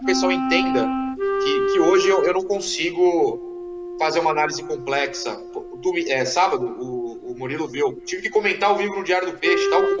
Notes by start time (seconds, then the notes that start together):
0.00 C4
1.17 G4
2.33 F4
9.42 G4